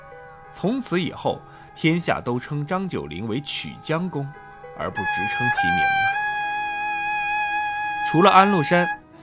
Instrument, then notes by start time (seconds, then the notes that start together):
trumpet
0.00 G5
4.95 G#5
5.56 G5
6.13 G#5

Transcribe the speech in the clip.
从此以后，天下都称张九龄为曲江公。而不直称其名了。除了安禄山，